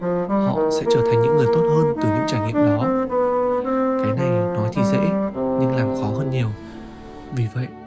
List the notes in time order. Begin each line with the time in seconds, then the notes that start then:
0.00 F3
0.27 G3
0.53 D#3
0.84 A#3
1.95 D#4
2.52 D4
2.79 C4
3.08 B3
3.63 C4
4.15 F3
4.75 G3
5.32 C3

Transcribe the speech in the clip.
Họ sẽ trở thành những người tốt hơn từ những trải nghiệm đó. Cái này nói thì dễ, nhưng làm khó hơn nhiều. Vì vậy,